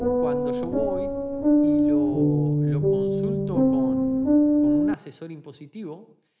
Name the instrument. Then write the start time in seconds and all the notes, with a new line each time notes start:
tuba
0.00 B3
0.72 C#4
1.42 D4
2.12 D3
2.81 G3
3.55 C4
4.25 D4